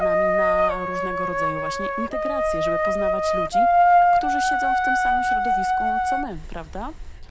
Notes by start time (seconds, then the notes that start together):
0.00 D#5
0.69 C#5
2.10 D#5
3.51 F5
4.20 F#5